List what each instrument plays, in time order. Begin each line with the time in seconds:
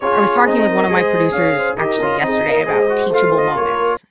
0.00 tuba C#4, trombone F4, horn G#4, trumpet C#5
0.43 tuba C4, trombone D#4, trumpet D#5
0.68 horn A#4
0.89 tuba G#3, trombone G#4, horn C5
1.31 tuba C#4, horn C#5, trumpet F5
1.56 horn C5
1.76 tuba D#4, trombone G4, horn A#4, trumpet D#5
1.99 tuba C#4, trombone F4
2.21 tuba C4, trombone D#4, horn G#4
2.45 tuba A#3, horn A#4
2.64 tuba G#3, trombone G#4, horn C5
2.89 trombone F#4
3.09 tuba A3, trombone F4, trumpet F5
3.36 trumpet D#5
3.54 tuba A#3, horn A#4, trumpet C#5